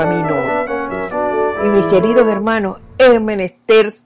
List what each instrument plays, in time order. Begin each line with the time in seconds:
0.00 tuba D4, trombone D4, horn A4, trumpet F#5
0.23 tuba C#4, horn A#4, trumpet E5
0.33 trombone B3
0.46 tuba B3, trombone D4, horn B4
0.66 tuba A#3, trombone C#4, horn C#5, trumpet F#5
0.89 tuba F#3, horn A#4, trumpet E5
1.10 tuba B3, trombone D4, horn F#4, trumpet D5
1.31 tuba A3
1.55 tuba G#3, trombone E4, horn B4
1.75 tuba E3, horn G#4
1.98 tuba A3, horn A4, trumpet C#5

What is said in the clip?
a mí no. Y mis queridos hermanos, es menester